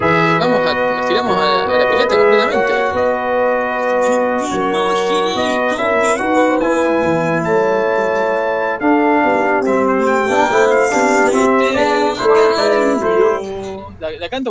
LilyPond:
<<
  \new Staff \with { instrumentName = "trumpet" } { \time 4/4 \tempo 4 = 143 e''4 dis''2 cis''4 | dis''4 e''4 fis''4 dis''4~ | dis''2~ dis''8. cis''4~ cis''16~ | cis''8. dis''4 e''4 fis''4 gis''16~ |
gis''4.~ gis''16 a''2~ a''16~ | a''4 f''2 e''8 c''8 | g''4. f''4. e''4 | d''4 c''4 d''4 c''4 | }
  \new Staff \with { instrumentName = "horn" } { \time 4/4 b'2. ais'4 | b'2 cis''4 b'4~ | b'2~ b'8. ais'4~ ais'16~ | ais'8. b'4 ais'4 b'4~ b'16~ |
b'4.~ b'16 cis''2~ cis''16~ | cis''4 a'4 g'2~ | g'4 c''4 g'2 | gis'4 a'4 b'4 a'4 | }
  \new Staff \with { instrumentName = "trombone" } { \time 4/4 gis'4 fis'2.~ | fis'4 gis'4 fis'2~ | fis'1~ | fis'4.~ fis'16 e'4 fis'4 e'16~ |
e'1~ | e'4 d'2 c'4~ | c'8 d'8 e'4 d'4 c'4 | d'4 e'2. | }
  \new Staff \with { instrumentName = "tuba" } { \time 4/4 e4 b2 fis4 | b8 ais8 gis4 ais4 b4~ | b2~ b8. fis4~ fis16~ | fis8. b4 cis'4 dis'4 e'16~ |
e'8. e4 a2~ a16~ | a4 d'4 b4 c'4~ | c'8 b8 a4 b4 c'4 | b4 a4 gis4 a4 | }
>>